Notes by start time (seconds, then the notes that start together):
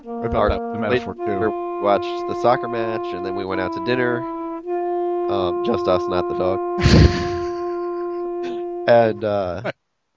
0.00 A#3
1.14 F4
3.45 E4
4.60 F4